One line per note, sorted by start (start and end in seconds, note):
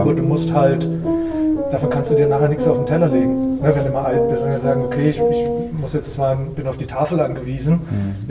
0.00 1.03 E3
1.04 1.29 E4
1.29 1.55 D#4
1.55 1.81 C#4
1.81 2.05 B3
2.05 2.56 A3
2.57 3.08 B3
3.09 3.60 C4
3.60 4.11 C#4
4.11 4.61 A#3
4.61 5.12 B3
5.17 5.68 A#3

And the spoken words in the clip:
aber du musst halt, davon kannst du dir nachher nichts auf den Teller legen. Ne, wenn du mal alt bist und sagen, okay, ich, ich, muss jetzt zwar, bin auf die Tafel angewiesen, mhm.